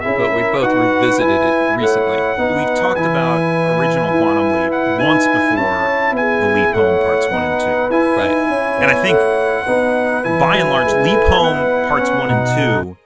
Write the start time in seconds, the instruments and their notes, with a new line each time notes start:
0.00 tuba C#4, trombone E4, horn G#4, trumpet E5
0.30 horn A#4
0.57 tuba D#4, trombone F#4, horn B4, trumpet F#5
1.18 trombone E4, tuba E4, trumpet G#5
1.79 tuba A3, horn C#5, trumpet F#5
2.37 tuba B3, trombone D#4, horn B4
2.95 tuba E3, trombone E4, trumpet G#5
4.10 tuba E4
4.71 trumpet F#5
4.98 tuba D#4, trumpet G#5
5.56 tuba C#4, horn C#5, trumpet A5
6.11 tuba B3, trumpet G#5
6.18 horn G#4
6.73 tuba A3, horn C#5, trumpet F#5
7.29 tuba B3, trombone D#4, horn B4
7.89 tuba E4, trombone E4, trumpet G#5
8.20 tuba D#4
8.48 tuba C#4, horn C#5
8.78 tuba B3
9.06 tuba A3, trumpet F#5
9.63 tuba B3, trombone D#4, horn B4
10.23 tuba E3, trombone E4, trumpet G#5
10.51 tuba F#3
10.84 tuba G#3
11.10 tuba A3
11.38 tuba B3, trumpet F#5
11.96 trombone C#4
12.27 tuba B2, trombone D#4
12.56 horn A4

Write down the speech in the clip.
But we both revisited it recently. We've talked about original Quantum Leap once before the Leap Home parts 1 and 2. Right. And I think by and large, Leap Home parts 1 and 2